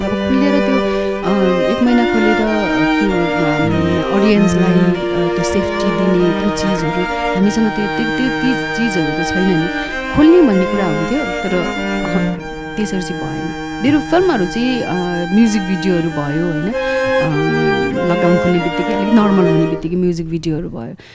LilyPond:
<<
  \new Staff \with { instrumentName = "violin" } { \time 4/4 \tempo 4 = 97 d''2 dis''4 f''4 | g''4 f''4 dis''2 | d''2 dis''4 f''4 | g''1~ |
g''4 f''2. | g''1~ | g''2. gis''4 | g''4 f''4.~ f''16 dis''4~ dis''16 | }
  \new Staff \with { instrumentName = "violin" } { \time 4/4 b'2 c''4 ais'4~ | ais'2. a'4 | ais'1~ | ais'1 |
c''2 ais'2~ | ais'1~ | ais'2. c''4 | g'4 c''4 ais'2 | }
  \new Staff \with { instrumentName = "viola" } { \time 4/4 g'2. f'4 | dis'4 d'4 dis'8 g'8 f'4~ | f'2 dis'4. d'8 | dis'1~ |
dis'2 d'8 c'8 d'4 | dis'1~ | dis'1~ | dis'2 d'4 g'4 | }
  \new Staff \with { instrumentName = "cello" } { \time 4/4 g2 c'4 d'4 | dis'4 ais4 c'4 f4 | ais4 gis4 g8 dis8 ais4 | dis2. dis'8 d'8 |
c'8 ais8 gis4 ais8 gis8 g8 f8 | dis1~ | dis4 dis'4 d'4 c'4 | ais4 gis4 ais4 dis4 | }
>>